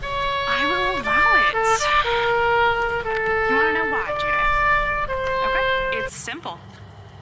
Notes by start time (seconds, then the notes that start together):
0.01 C#5
1.04 D5
1.53 A4
1.78 D5
2.04 A#4
3.04 A4
4.06 D5
5.08 C5